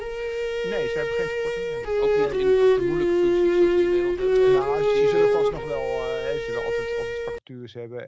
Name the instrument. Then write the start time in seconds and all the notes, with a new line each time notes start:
viola
0.00 A#4
1.84 G#4
2.32 F#4
2.78 F4
4.18 F#4
4.61 G#4
5.56 A#4